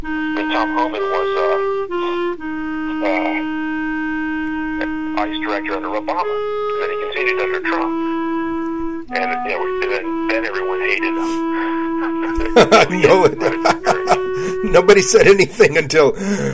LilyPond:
\new Staff \with { instrumentName = "clarinet" } { \time 4/4 \tempo 4 = 126 dis'2 g'2 | f'4 dis'2.~ | dis'1~ | dis'4 gis'2 fis'4 |
e'2. b4 | fis'4 e'4 fis'4 e'4~ | e'2. dis'4 | e'4 fis'2. | }